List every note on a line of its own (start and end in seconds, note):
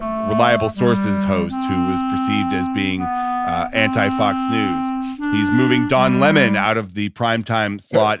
0.00 0.73 A3
0.74 1.48 G3
1.49 2.96 C4
2.96 3.70 B3
3.72 5.18 C4
5.18 5.92 D4
5.93 6.66 G3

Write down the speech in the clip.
reliable sources host, who was perceived as being uh, anti Fox News. He's moving Don Lemon out of the primetime slot.